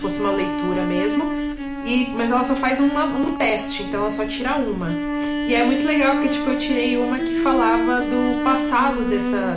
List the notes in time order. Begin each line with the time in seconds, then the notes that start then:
0.00 D4
1.57 C#4
4.86 D4
7.18 E4
7.98 D4
8.77 B3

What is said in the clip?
fosse uma leitura mesmo. E, mas ela só faz uma, um teste, então ela só tira uma. E é muito legal porque, tipo, eu tirei uma que falava do passado dessa,